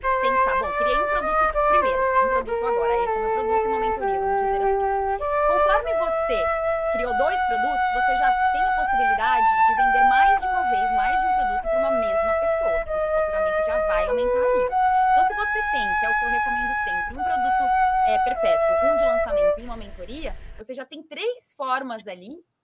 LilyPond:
\new Staff \with { instrumentName = "flute" } { \time 4/4 \tempo 4 = 98 c''4 d''4 dis''8 d''8 c''4 | ais'4 a'4. g'4.~ | g'8 d''4 e''2 fis''8~ | fis''2~ fis''8 g''8 a''4 |
g''4 fis''2 e''4~ | e''4 dis''2 b'4 | fis''4 gis''2. | fis''2 e''4. d''8 | }